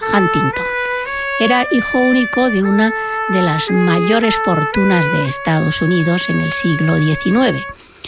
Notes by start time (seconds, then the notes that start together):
0.01 A4
0.53 B4
1.05 C#5
1.57 D5
2.63 A4
3.67 G#4
4.21 A4
4.72 B4
5.24 C#5